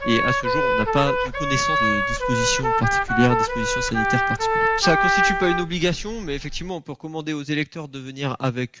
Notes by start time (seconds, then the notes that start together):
0.00 C#5
0.43 B4
0.85 A4
1.05 B4
1.33 C#5
2.20 B4
2.62 A4
2.82 G4
3.08 F#4
3.29 A4
3.47 B4
3.93 G4
4.39 A4
4.81 G4